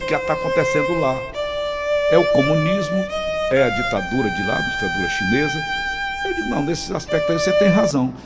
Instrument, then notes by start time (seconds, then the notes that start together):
violin
0.00 C5
1.34 D5
3.09 D#5
3.55 F5
3.95 G5
7.08 D5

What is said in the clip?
que está acontecendo lá. É o comunismo, é a ditadura de lá, a ditadura chinesa. Eu digo, não, nesse aspecto aí você tem razão.